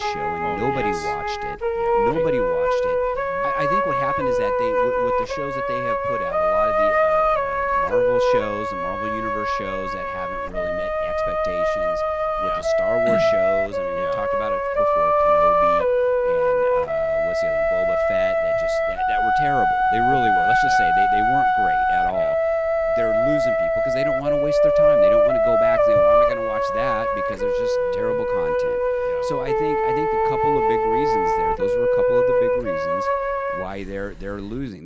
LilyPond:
\new Staff \with { instrumentName = "flute" } { \time 4/4 \tempo 4 = 57 gis'4. ais'8 b'4 cis''4 | b'4 cis''4 dis''4 cis''8 b'8 | cis''2 dis''2 | e''4 cis''4 d''4 b'4 |
e''2 fis''2~ | fis''4 e''2 d''4 | e''8 d''8 cis''4 b'2 | a'2 b'4 cis''4 | }